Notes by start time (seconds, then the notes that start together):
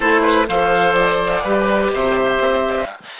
0.00 A3 E4 A4 C5
0.23 B4
0.47 F3 A4 C5 F5
0.93 D5
1.43 G3 G4 B4
1.93 C3 C5 E5
2.39 C4